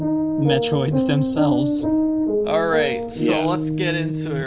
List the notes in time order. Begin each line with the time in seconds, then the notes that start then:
0.00 D#4
0.45 A#3
0.92 C4
1.35 D4
1.82 D#4
2.26 G#3
2.71 A#3
3.15 D#3